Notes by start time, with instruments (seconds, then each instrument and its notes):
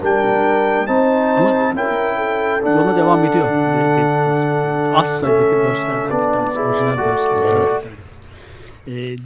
0.00 tuba G3, trombone D4, horn A#4, trumpet G5
0.86 tuba C4, trombone D#4, horn C5, trumpet A5
1.74 tuba C#4, trombone E4, horn A#4, trumpet G5
2.16 horn A4
2.62 trombone D4, tuba D4, trumpet F#5
3.47 tuba D3
5.22 tuba A3, trombone C#4, trumpet E5
6.09 tuba B3, trombone D4, trumpet D5
6.54 trombone E4, horn G#4
6.97 tuba A3, trombone F#4, horn A4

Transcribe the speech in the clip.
e, ama yoluna devam ediyor David Crosby'de. Az sayıdaki Börslerden bir tanesi. Orijinal Börslerden Evet. bir tanesi. E,